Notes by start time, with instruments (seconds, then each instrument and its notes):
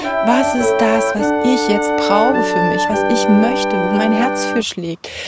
0.00 tuba C#4, trombone E4, horn E5, trumpet G5
0.28 trombone D4
0.57 tuba A3, trombone E4, horn C#5
1.16 trombone D4, tuba D4, horn A4, trumpet F#5
2.32 tuba F#3, trumpet A5
2.91 tuba G3, horn B4, trumpet G5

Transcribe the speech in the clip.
Was ist das, was ich jetzt brauche für mich, was ich möchte, wo mein Herz für schlägt?